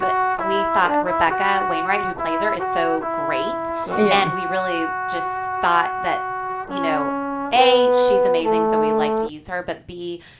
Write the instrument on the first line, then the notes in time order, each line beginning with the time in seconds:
trombone
0.00 F#4
0.39 E4
0.87 D4
1.06 E4
1.29 F#4
2.18 E4
2.59 F#4
3.01 E4
3.91 F#4
6.68 C#4
7.56 B3
8.43 A3